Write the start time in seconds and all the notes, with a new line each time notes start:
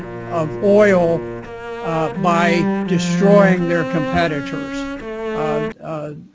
0.00 A#2
1.44 A#3
2.15 G3
2.86 F3
3.57 C4
4.27 C#4
5.00 A3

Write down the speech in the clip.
of oil uh, by destroying their competitors, uh, uh,